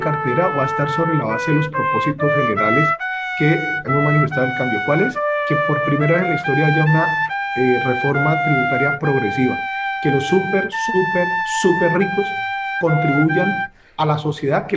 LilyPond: \new Staff \with { instrumentName = "trumpet" } { \time 4/4 \tempo 4 = 140 a'2. b'4 | c''4 d''4 e''4 fis''4~ | fis''4 e''4 fis''2 | d''2 e''8 f''8 g''4 |
a''4 g''2 f''4~ | f''4 g''2.~ | g''4 a''2. | g''2 f''4 g''4 | }